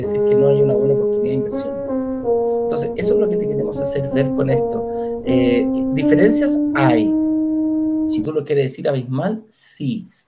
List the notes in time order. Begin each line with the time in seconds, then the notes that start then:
0.02 G#3
1.51 C#4
1.87 C4
2.24 A#3
3.01 G#3
3.74 C#4
4.10 C4
4.49 A#3
5.26 C4
6.00 D4
6.73 D#4